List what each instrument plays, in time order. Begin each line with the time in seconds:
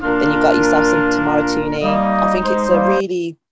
0.00 bassoon A#2, clarinet D4, oboe F4, flute A#4
1.79 bassoon G3, clarinet A#3, oboe D#4, flute D#5
2.39 clarinet G#3, bassoon G#3, flute C5
2.69 bassoon G3, clarinet A#3